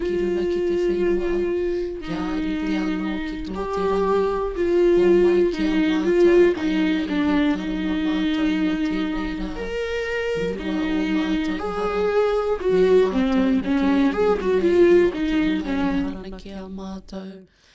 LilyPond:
\new Staff \with { instrumentName = "viola" } { \time 4/4 \tempo 4 = 119 f'1 | dis'2. g'4~ | g'4 f'2 dis'4 | f'4 dis'4 d'4 dis'4~ |
dis'2. ais'4~ | ais'4 dis'2 gis'4~ | gis'4 fis'4 c'4 cis'4 | gis'8 fis'8 f'4 dis'4 cis'4 | }